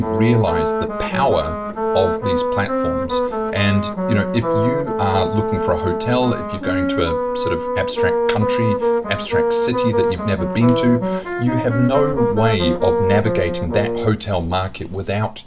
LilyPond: \new Staff \with { instrumentName = "bassoon" } { \time 4/4 \tempo 4 = 136 a,4 a4 gis8 fis8 gis4 | a4 b4 c'4 b8 a8 | gis4 fis4 e4 a4~ | a2 gis4 cis'4 |
b2 ais4 b4 | ais8 gis8 ais4 b8 ais8 gis8 fis8 | e4 fis8 f'8 dis'8 cis'8 c'8 ais8 | a8 f8 ais4 f4 ais,4 | }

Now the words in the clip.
realized the power of these platforms. And you know, if you are looking for a hotel, if you're going to a sort of abstract country, abstract city that you've never been to, you have no way of navigating that hotel market without